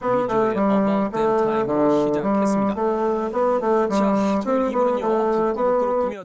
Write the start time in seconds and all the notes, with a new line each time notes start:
0.01 B3
0.28 A3
0.54 G3
1.12 A3
1.66 D3
2.22 G3
2.74 A3
3.32 B3
3.60 A3
3.88 G3
4.44 C4
4.72 B3
5.00 A3
5.55 B3